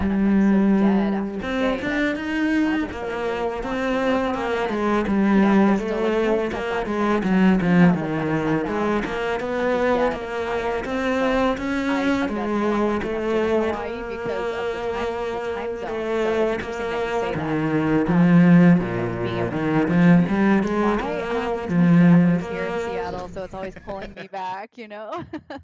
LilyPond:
\new Staff \with { instrumentName = "cello" } { \time 4/4 \tempo 4 = 83 g2 c'8 d'8 dis'4 | ais4 c'4 ais8 gis8 g4 | a4 ais8 gis8 fis8 f8 dis4 | gis8 ais8 b4 ais4 c'4 |
cis'4 gis4 a4 ais4~ | ais2 a4 ais4 | dis4 f4 ais,4 dis8 f8 | g8 gis8 ais4 f4 ais4 | }